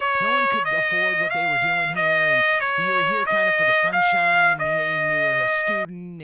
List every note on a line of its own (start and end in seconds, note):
0.00 0.64 C#5
0.64 1.30 D#5
1.30 1.95 F5
1.95 2.60 D#5
2.60 3.25 C#5
3.25 3.91 D#5
3.92 4.57 F5
4.59 5.85 D#5